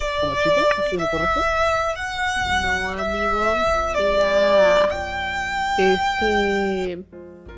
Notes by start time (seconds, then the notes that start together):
0.00 D5
0.98 E5
1.95 F#5
2.98 E5
3.94 D5
4.90 G5